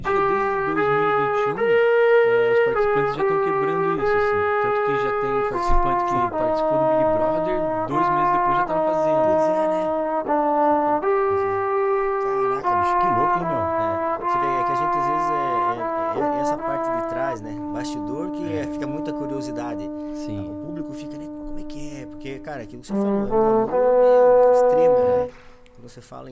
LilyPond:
\new Staff \with { instrumentName = "trombone" } { \time 4/4 \tempo 4 = 76 g'4 gis'4 ais'4. gis'8 | g'4 gis'2 f'4 | dis'2 f'4 dis'4~ | dis'4 d'4 g'2 |
f'4 e'4 f'2 | e'8 d'8 e'4 d'2~ | d'1~ | d'4 g8 a8 b2 | }